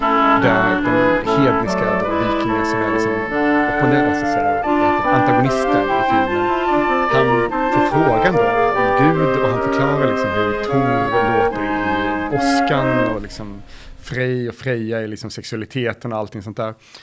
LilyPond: <<
  \new Staff \with { instrumentName = "flute" } { \time 4/4 \tempo 4 = 146 a'2 b'4 a'4 | d''2 cis''2 | fis''2~ fis''16 f''4 a''8.~ | a''16 g''4 e''8 f''8 g''4 a''8.~ |
a''4~ a''16 ais''4 a''4 g''8.~ | g''16 f''4 g''4 dis''4.~ dis''16~ | dis''2 f''4 g''4 | gis''2 f''4 dis''4 | }
  \new Staff \with { instrumentName = "oboe" } { \time 4/4 e'4 fis'4 gis'4 e'4 | a'4 b'4 a'2~ | a'2.~ a'16 d''8.~ | d''4~ d''16 c''2~ c''8.~ |
c''16 d''2 c''4 ais'8 c''16~ | c''16 d''2 c''4 ais'8.~ | ais'16 c''4.~ c''16 cis''2 | c''2 gis'4 c''4 | }
  \new Staff \with { instrumentName = "clarinet" } { \time 4/4 cis'4. d'4. cis'4 | a4 e'2. | d'2.~ d'16 f'8.~ | f'16 d'4 g'4. e'8 f'8.~ |
f'4~ f'16 g'8 f'8 dis'8 f'8 g'8 a'16~ | a'16 ais'8 gis'8 g'2~ g'8.~ | g'4 gis'2 ais'4 | dis'2 cis'4 dis'4 | }
  \new Staff \with { instrumentName = "bassoon" } { \time 4/4 a8 gis8 fis4 e4 a,4 | fis4 gis4 a4 a,4 | d2.~ d16 d'8.~ | d'16 b4 c'8 d'8 e'8 c'8 f'8 e'16~ |
e'16 d'8 c'8 ais4 c'8 d'8 dis'8.~ | dis'16 ais4 b4 c'4 cis'8.~ | cis'16 c'8. gis4 cis'4 ais4 | gis2 cis'4 c'4 | }
>>